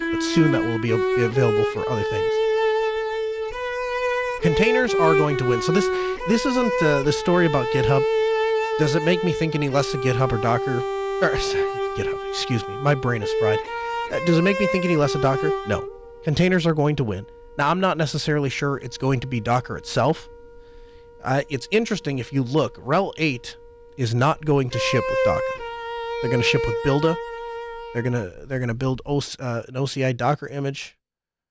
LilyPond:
\new Staff \with { instrumentName = "violin" } { \time 4/4 \tempo 4 = 68 e'4 fis'8 gis'8 a'2 | b'4 a'8 g'8 fis'4 b'4 | a'2. g'4~ | g'2. a'8 ais'8 |
c''4 g'4 ais'2~ | ais'1~ | ais'1 | c''4 ais'2. | }